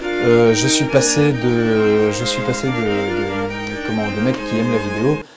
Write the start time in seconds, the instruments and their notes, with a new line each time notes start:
0.00 cello D4, viola F4, violin A#4 F5
0.43 viola D#4, cello D#4, violin G5
0.88 viola A#3, cello D4, violin G#5
1.31 viola D#4, cello D#4, violin G5
1.55 cello D4
1.75 cello C4, violin C5
1.97 cello A#3
2.17 cello G#3, violin F5
2.64 cello A#3, viola D4, violin A#4
2.85 cello C4, viola D#4
3.06 cello D4, viola F4
3.27 cello A#3, viola D4
3.48 cello D#4, viola D#4, violin G5
3.73 cello D4
3.95 cello C4, violin C5
4.16 cello A#3
4.37 cello G#3, violin G#5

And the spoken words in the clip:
euh, je suis passé de, je suis passé de, de, comment, de mec qui aime la vidéo